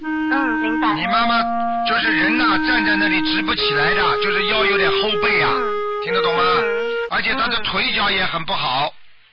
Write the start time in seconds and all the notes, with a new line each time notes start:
0.00 D#4
1.00 A#3
2.02 D#4
3.56 G#4
4.55 G4
5.08 G#4
6.07 A#4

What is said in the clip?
嗯，明白。你妈妈就是人呐、站在那里直不起来的，就是腰有点后背啊，嗯听得懂吗？嗯而且她的嗯腿脚也很不好，